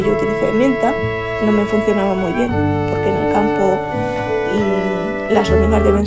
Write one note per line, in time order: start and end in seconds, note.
0.00 2.47 A3
0.00 2.47 E4
0.00 2.49 C#5
0.00 2.12 E5
2.16 2.34 F#5
2.34 2.47 G5
2.47 3.19 D3
2.47 5.31 D4
2.47 3.90 A4
2.47 4.59 F#5
3.19 3.52 D4
3.52 3.87 C#4
3.91 4.26 B3
3.91 5.29 B4
4.26 4.61 A3
4.60 5.29 G3
4.60 6.00 E5
5.29 5.99 A3
5.29 6.00 C#4
5.29 5.65 A4
5.69 6.00 G4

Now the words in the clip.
yo utilicé menta, no me funcionaba muy bien, porque en el campo mm, las hormigas deben